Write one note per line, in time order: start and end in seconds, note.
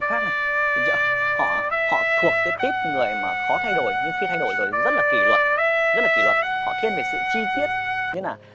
0.00 1.70 D5
1.70 2.56 E5
2.58 4.71 F#5
4.71 5.57 D5
5.57 6.42 E5
6.42 8.14 F#5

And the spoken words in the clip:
khác này. Họ họ thuộc cái tiếp người mà khó thay đổi nhưng khi thay đổi rồi rất là kỷ luật rất là kỷ luật. Họ thiên về sự chi tiết như là